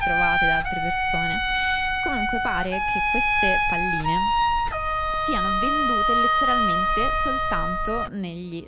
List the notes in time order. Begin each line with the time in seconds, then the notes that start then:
0.00 G5
0.64 F#5
2.71 G#5
4.04 A#5
4.71 D#5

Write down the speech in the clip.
trovate da altre persone. Comunque pare che queste palline siano vendute letteralmente soltanto negli